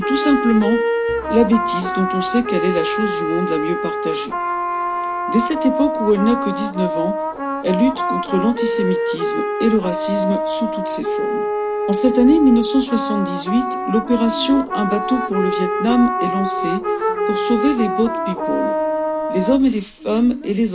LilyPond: \new Staff \with { instrumentName = "trombone" } { \time 4/4 \tempo 4 = 98 gis'4 ais'4 dis'8 f'8 fis'4 | gis'2. f'4~ | f'4 dis'4 cis'4 dis'4 | cis'8 dis'8 f'8 cis'8 ais'4 gis'4 |
dis'2 gis'2~ | gis'4 cis'4 fis'4 e'4 | fis'4 gis'4 fis'4. gis'16 a'16 | gis'4 fis'8 e'8 dis'2 | }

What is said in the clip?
tout simplement la bêtise dont on sait qu'elle est la chose du monde la mieux partagée. Dès cette époque où elle n'a que 19 ans, elle lutte contre l'antisémitisme et le racisme sous toutes ses formes. En cette année 1978, l'opération Un bateau pour le Vietnam est lancée pour sauver les boat people, les hommes et les femmes et les